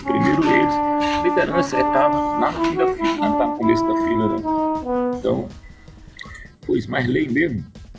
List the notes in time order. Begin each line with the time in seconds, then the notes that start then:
0.00 C#4
0.41 D4
1.46 C#4
1.69 D4
2.53 E4
2.73 F#4
2.95 E4
3.16 D4
3.58 E4
4.40 D#4
4.82 B3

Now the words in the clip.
Primeiro eles, liderança estava lá no fim da fila, não está no começo da fila, né? Então, pois, mas lei mesmo.